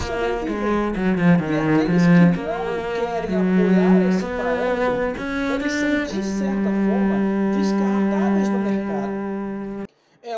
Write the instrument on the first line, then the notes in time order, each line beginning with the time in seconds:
cello
0.00 A#3
0.48 G#3
0.95 F#3
1.17 F3
1.38 D#3
1.87 F3
2.34 A#3
3.27 F#3
4.20 B3
5.17 C#4
5.60 D4
6.11 G3